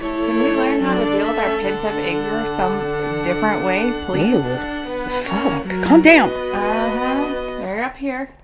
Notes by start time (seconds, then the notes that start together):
0.00 A3 E4 A4 C#5
0.78 F#3 D4 D5
1.03 D3
1.23 A3 E5
1.43 C#4
1.60 D3 D4 F#5
4.45 D4
4.84 B3 B4
5.24 A#3 C#4 C#5
5.64 F#3 F#4 A#4
6.05 B3 B4 D#5